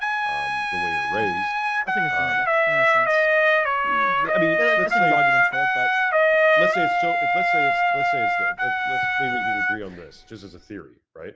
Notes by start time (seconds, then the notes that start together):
0.00 G#5
1.86 F#5
2.46 E5
3.06 D#5
3.65 C#5
4.27 D#5
4.90 F5
5.52 F#5
6.11 D#5
6.72 F5
8.57 F#5